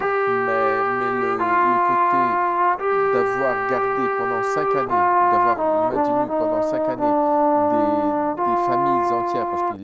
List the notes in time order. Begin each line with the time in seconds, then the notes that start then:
0.00 G4
1.39 F4
2.78 G4
4.89 F4
5.57 D#4
5.94 D4
6.27 D#4
6.97 D4
8.36 F4